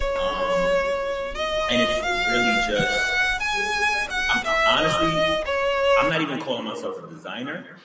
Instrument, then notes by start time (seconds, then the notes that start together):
violin
0.00 C#5
1.35 D#5
2.02 F5
2.75 F#5
3.39 G#5
4.10 F#5
4.44 E5
4.76 D#5
5.45 C#5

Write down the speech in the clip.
um, and it's really just. I'm, honestly, I'm not even calling myself a designer.